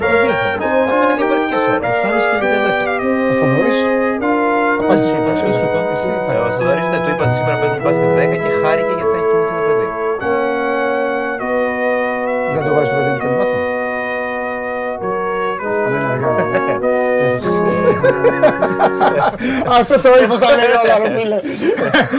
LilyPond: <<
  \new Staff \with { instrumentName = "trumpet" } { \time 4/4 \tempo 4 = 100 f''8 g''8 gis''4 g''4 f''4 | g''8. f''16 dis''2 f''4 | fis''2. gis''4 | fis''4 e''2 cis''4~ |
cis''4 fis''2 dis''4~ | dis''8 e''8 fis''4 dis''2~ | dis''4 cis''4 b'4 cis''4 | dis''4 cis''4 b'4 ais'4 | }
  \new Staff \with { instrumentName = "horn" } { \time 4/4 cis''4 c''4 ais'8 c''8 d''4~ | d''4 c''2 ais'4~ | ais'4 b'2.~ | b'8 a'8 gis'4 b'4 a'4~ |
a'4 cis''2 b'4~ | b'4 cis''4 b'2~ | b'4 ais'4 gis'4 fis'4~ | fis'4 gis'4 fis'8 f'8 fis'4 | }
  \new Staff \with { instrumentName = "trombone" } { \time 4/4 ais'4 dis'8 f'8 g'8 a'8 ais'8 gis'8 | g'2 gis'4 f'4 | dis'2. e'4 | dis'4 b4 e'2~ |
e'4 cis'2 fis'4~ | fis'1~ | fis'2 dis'8 e'8 dis'8 cis'8 | b4 gis4 cis'2 | }
  \new Staff \with { instrumentName = "tuba" } { \time 4/4 ais4 c'8 d'8 dis'4 ais4 | b4 c'2 d'4 | dis'4 gis4 fis4 f4 | b,4 e4 gis4 a4~ |
a4 ais2 b4~ | b4 ais4 b2~ | b4 fis4 gis4 ais4 | b4 f4 cis4 fis4 | }
>>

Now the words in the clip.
Και τα δύο θα δεις. Αφού είναι διαφορετικές ώρες. 7,5 και για 10. Ο Θοδωρής. Απάντησε Πες σου. σου, πα. Εσύ θα Ε, ο κάνεις. Θοδωρής ναι, του είπα ότι σήμερα παίζουμε μπάσκετ 10 και χάρηκε γιατί θα έχει κοιμηθεί το παιδί. Δεν θα το βάζεις το παιδί να του κάνεις μάθημα; Αλλά είναι αργά. ε. Δεν θα σε. Αυτό το ύφος τα λέει όλα, ρε φίλε.